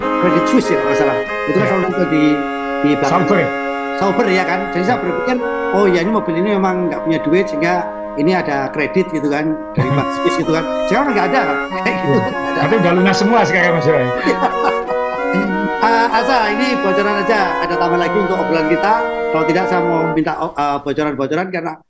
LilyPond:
<<
  \new Staff \with { instrumentName = "trumpet" } { \time 4/4 \tempo 4 = 95 gis'4 dis''2 f''4~ | f''1~ | f''8 fis''4 gis''2~ gis''8~ | gis''1~ |
gis''4. f''4 ais''4 gis''8~ | gis''8 fis''4 dis''4 cis''4 dis''8 | f''8 fis''4 gis''2~ gis''8 | fis''2 f''2 | }
  \new Staff \with { instrumentName = "violin" } { \time 4/4 dis'4 gis'4 c''4 cis''4~ | cis''1~ | cis''4. c''2~ c''8~ | c''2.~ c''8 cis''8~ |
cis''8 dis''4 cis''2~ cis''8~ | cis''2 b'8 ais'8 cis''8 b'8~ | b'8 ais'4 dis''8 cis''4. b'8 | ais'2.~ ais'8 gis'8 | }
  \new Staff \with { instrumentName = "trombone" } { \time 4/4 c'4 dis'4 gis'2~ | gis'1~ | gis'8 cis'4 dis'2~ dis'8~ | dis'2.~ dis'8 f'8~ |
f'8 dis'4 gis'4 fis'4 f'8~ | f'8 fis'2.~ fis'8~ | fis'2. f'4~ | f'4 dis'2 d'4 | }
  \new Staff \with { instrumentName = "bassoon" } { \time 4/4 gis4 c'4 gis4 cis'4~ | cis'1 | b8 ais4 gis2~ gis8~ | gis2.~ gis8 cis'8~ |
cis'8 c'4 cis'4 fis4 cis'8~ | cis'8 ais4 b4 fis8 ais8 b8 | cis'8 dis'8 cis'8 b8 cis'4 cis4 | dis8 f8 fis8 gis8 ais2 | }
>>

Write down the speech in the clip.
kredit Swiss ya kalau nggak salah. Itu kan ya. selalu di di belakang. Sauber. Sauber ya kan. Jadi saya berpikir, oh ya ini mobil ini memang nggak punya duit sehingga ini ada kredit gitu kan dari bank Swiss gitu kan. Sekarang nggak ada kayak gitu. Ya. ada. Tapi udah lunas semua sekarang Mas uh, Asa, ini bocoran aja. Ada tambah lagi untuk obrolan kita. Kalau tidak saya mau minta bocoran bocoran-bocoran karena